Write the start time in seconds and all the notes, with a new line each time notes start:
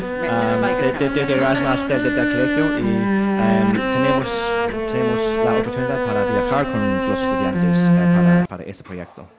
0.00 B3
0.97 C#4
1.90 D4
2.81 G3
3.77 C4
4.21 A#3
4.71 A3
5.64 B3
6.61 C4
7.53 F3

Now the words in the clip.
Me- menos um, mal que de, de, de. Erasmus del, del- del colegio y um, tenemos, tenemos la oportunidad para viajar con los estudiantes eh, para, para este proyecto.